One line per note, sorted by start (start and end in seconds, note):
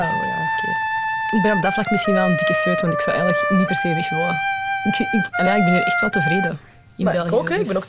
0.00 1.63 A5
1.63 1.84 G5
1.85 2.04 F5
2.04 2.85 D#5
2.85 3.67 D5
3.67 5.31 G5
5.32 6.12 F5
6.12 6.52 G5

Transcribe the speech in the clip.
of zo. Ja, oké. Ik ben op dat vlak misschien wel een dikke seut, want ik zou eigenlijk niet per se weg willen. Ik, ik, allee, ik ben hier echt wel tevreden in Maar België. ik ook, ik dus, ben ook ja.